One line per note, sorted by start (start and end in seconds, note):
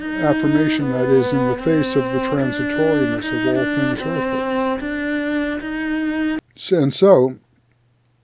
0.00 0.80 D#4
0.80 1.59 B3
1.59 2.39 C4
2.40 3.20 D4
3.21 3.55 D#4
3.55 3.95 D4
3.99 4.79 C4
4.80 5.60 D4
5.60 6.39 D#4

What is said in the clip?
affirmation that is in the face of the transitoriness of all things earthly. And so,